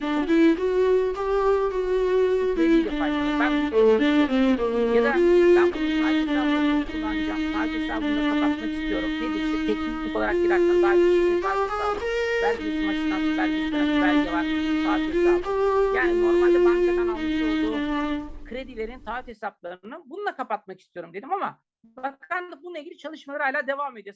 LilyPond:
\new Staff \with { instrumentName = "viola" } { \time 4/4 \tempo 4 = 105 d'8 e'8 fis'4 g'4 fis'4~ | fis'8 e'8 d'4. a8 d'8 c'8 | ais4 f'4 dis'4 d'4 | dis'2 d'4 dis'4~ |
dis'2 f'2 | g'8 gis'8 ais'4 dis'2 | d'4 dis'4. f'8 g'4 | f'2 dis'4 d'4 | }